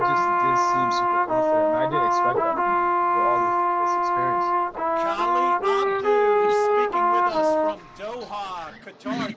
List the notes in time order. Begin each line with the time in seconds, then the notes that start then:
0.00 F4
1.28 D#4
1.91 F4
2.36 E4
2.56 F4
4.77 E4
5.18 F4
5.61 G4
6.03 G#4
6.92 F4
7.32 D#4